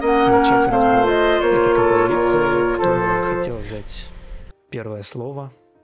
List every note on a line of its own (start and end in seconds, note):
0.00 0.69 A#3
0.00 0.68 C#4
0.00 0.31 D#5
0.00 0.70 F#5
0.31 0.66 A#4
0.68 1.39 A3
0.68 1.03 C4
0.68 1.76 C5
0.68 1.05 F5
1.03 3.48 F4
1.03 1.41 D#5
1.41 2.08 A#3
1.41 2.80 C#5
1.76 2.09 A4
2.08 2.78 A#2
2.08 2.78 A#4
2.78 3.51 F3
2.78 3.48 A4
2.78 3.49 C5